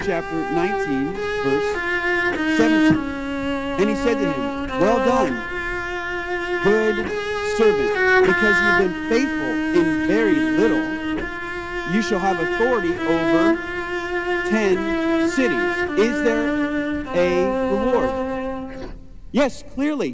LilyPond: \new Staff \with { instrumentName = "cello" } { \time 4/4 \tempo 4 = 102 g'2 gis'4 f'4 | dis'4 cis'2. | c'4 f'2. | gis'4. fis'8 f'4 dis'4~ |
dis'2. f'4~ | f'2 e'4 f'4~ | f'4 e'4 f'4 d'4~ | d'4 c'2. | }